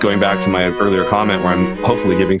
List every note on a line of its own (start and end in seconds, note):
0.00 0.57 F#3
0.00 1.46 F#4
0.00 0.61 A#4
0.00 0.59 C#5
0.60 1.19 B3
0.60 1.19 B4
0.60 1.17 D#5
1.18 1.76 F#3
1.18 1.75 A#4
1.18 1.75 C#5
1.48 1.72 E4
1.72 2.32 G#3
1.72 2.30 D#4
1.72 2.32 G#4
1.72 2.32 B4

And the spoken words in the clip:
going back to my earlier comment where I'm hopefully giving